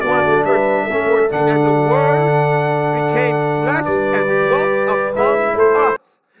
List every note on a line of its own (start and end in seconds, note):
0.00 0.23 B3
0.00 0.90 D4
0.00 0.44 F#4
0.00 0.43 D5
0.25 0.45 A3
0.44 0.87 G3
0.44 0.83 B4
0.44 1.30 E5
0.83 3.81 A4
0.90 1.31 A3
0.90 1.29 C#4
1.29 3.86 D3
1.29 4.27 D4
1.29 3.84 F#5
3.84 5.14 G3
3.84 5.54 B4
3.84 5.12 D5
4.27 5.12 G4
5.15 5.55 G#3
5.15 5.96 E4
5.15 5.58 E5
5.54 5.96 A3
5.54 5.96 A4
5.54 5.96 C5